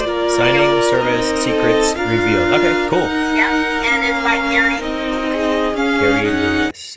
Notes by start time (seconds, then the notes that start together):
0.00 A#3 F4 D5
0.06 A#4
0.99 C4 D#4 D#5
1.47 A4
1.94 D4 F4 A#4 F5
2.91 D#4 F#5
3.85 A#3 C#4 F5
4.78 C4 D#4 D#5
5.31 G#4
5.73 C#4 F5
6.23 D#4 F#5